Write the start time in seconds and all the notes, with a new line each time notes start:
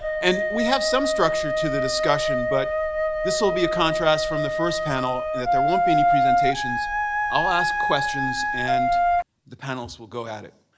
0.00 D#5
5.43 F5
6.52 G#5
8.67 F5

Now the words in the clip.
And we have some structure to the discussion, but this will be a contrast from the first panel in that there won't be any presentations. I'll ask questions and the panelists will go at it.